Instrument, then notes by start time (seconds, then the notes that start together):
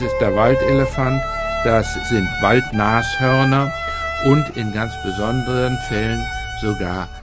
violin
0.00 C5
0.93 E5
1.81 F#5
2.72 G5
3.58 E5
4.53 F#5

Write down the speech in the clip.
ist der Waldelefant, das sind Waldnashörner und in ganz besonderen Fällen sogar